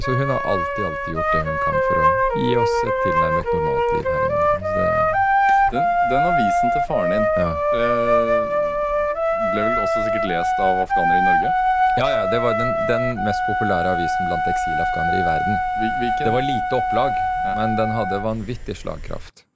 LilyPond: \new Staff \with { instrumentName = "flute" } { \time 4/4 \tempo 4 = 105 cis''2 dis''8 cis''8 c''4 | ais'4 c''4 ais'4 c''8 d''8 | dis''4 g''4 f''2 | dis''4 d''2. |
e''2 fis''4 g''4 | fis''4 e''2 fis''4~ | fis''1~ | fis''1 | }